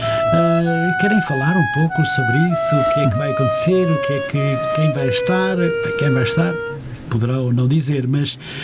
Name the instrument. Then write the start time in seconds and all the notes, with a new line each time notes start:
clarinet
0.00 E5
0.64 F#5
1.26 G#5
1.88 F#5
2.49 E5
3.10 D#5
3.69 C#5
4.34 D#5
4.95 B4
5.55 A#4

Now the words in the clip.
Uh, querem falar um pouco sobre isso? O que é que vai acontecer? O que é que quem vai estar? Quem vai estar? Poderá ou não dizer, mas